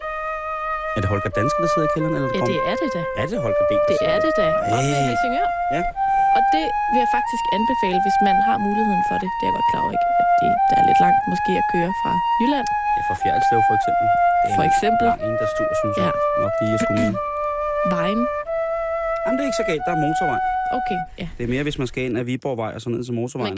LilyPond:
\new Staff \with { instrumentName = "flute" } { \time 4/4 \tempo 4 = 91 dis''2 d''4 c''4~ | c''4 d''4 dis''4 f''4~ | f''4 g''4 gis''4 ais''4 | g''4 gis''4 ais''4 f''4 |
g''4 gis''4 ais''4 gis''4 | g''4 f''4 g''8 f''8 dis''4 | d''4 e''4 d''2 | e''2 fis''2 | }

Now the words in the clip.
Er det Holger Danske, der sidder i kælderen? Eller Ja, kom... det er det da. er det Holger D, der Det er der? det da. Op ved Helsingør. Ja. Og det vil jeg faktisk anbefale, hvis man har muligheden for det. Det er jeg godt klar over, ikke? At det, der er lidt langt måske at køre fra Jylland. Ja, fra Fjerdslev for eksempel. Det er For en eksempel. lang en, der stur, synes Ja. jeg. Nok lige at skulle mene. Vejen. Jamen, det er ikke så galt. Der er motorvej. Okay, ja. Det er mere, hvis man skal ind af Viborgvej og så ned til motorvejen, Man